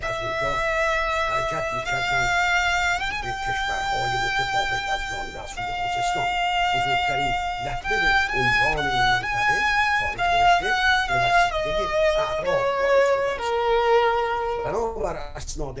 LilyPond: \new Staff \with { instrumentName = "violin" } { \time 4/4 \tempo 4 = 130 e''1 | f''2~ f''8 g''16 gis''16 g''4~ | g''1 | f''1~ |
f''4 g''4 gis''4 fis''4 | gis''2 f''4 fis''4 | f''4 dis''2 cis''4~ | cis''4 ais'2. | }